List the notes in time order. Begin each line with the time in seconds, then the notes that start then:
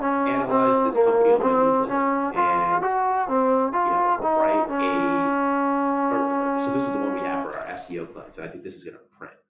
0.00 C#4
0.49 C4
0.93 A#3
1.41 C4
1.87 C#4
2.35 F4
2.81 F#4
3.28 C4
3.72 F4
4.22 D#4
4.68 C#4